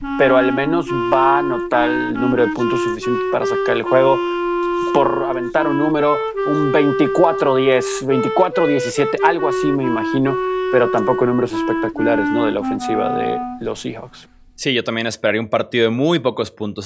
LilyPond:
\new Staff \with { instrumentName = "clarinet" } { \time 4/4 \tempo 4 = 141 cis'2 f'2 | dis'4 cis'8 dis'8 f'4 fis'4 | g'4 f'2.~ | f'4 e'4 a'4 g'4~ |
g'2. a'4 | b'4 a'8 g'8 fis'4 e'4 | fis'2. e'4 | d'4. c'8 b2 | }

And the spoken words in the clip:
pero al menos va a anotar el número de puntos suficiente para sacar el juego por aventar un número, un 24-10, 24-17, algo así me imagino pero tampoco números espectaculares ¿no? de la ofensiva de los Seahawks. Sí, yo también esperaría un partido de muy pocos puntos.